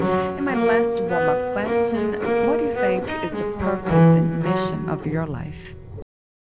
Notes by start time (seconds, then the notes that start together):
0.00 F#3
0.53 A#3
1.09 B3
1.66 A#3
1.94 G#3
2.25 A#3
2.75 B3
3.07 D#4
3.32 G#3
3.60 F#3
3.89 E3
4.44 F#3